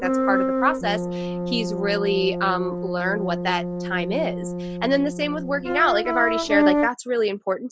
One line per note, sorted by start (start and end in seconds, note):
0.00 0.80 C4
0.80 5.64 F3
5.64 6.04 F4
6.04 6.45 E4
6.48 6.88 D4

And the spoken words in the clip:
that's part of the process he's really um, learned what that time is. And then the same with working out like i've already shared like that's really important